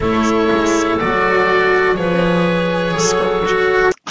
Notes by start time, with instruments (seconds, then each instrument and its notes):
0.00 double bass A3, cello E4, clarinet A4, oboe C#5
0.51 double bass G#3
0.99 double bass F#3, cello F#4, oboe D5
1.95 double bass F3, cello G#4, clarinet B4, oboe C#5
2.94 double bass F#3, clarinet A4
3.45 cello F#4